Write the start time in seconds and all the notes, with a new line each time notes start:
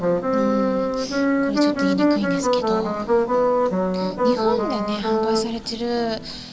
0.00 F3
0.21 C4
1.09 C#4
1.54 D4
1.74 C#4
1.97 D4
2.21 C#4
2.41 B3
2.61 A3
2.83 G#3
3.07 A#3
3.26 B3
3.70 F#3
4.17 B3
4.35 A3
4.56 G#3
5.02 A3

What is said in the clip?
うんこれちょっと言いにくいんですけど日本でね販売されてる